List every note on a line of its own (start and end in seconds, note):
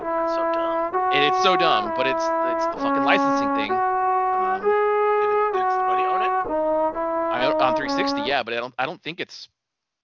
0.00 0.92 E4
0.92 1.84 F#4
1.84 2.76 E4
2.77 3.68 C#4
3.68 4.60 F#4
4.62 5.53 G#4
5.53 6.45 F#4
6.47 6.93 D#4
6.93 7.39 E4
7.39 7.83 D#4
7.83 8.29 C#4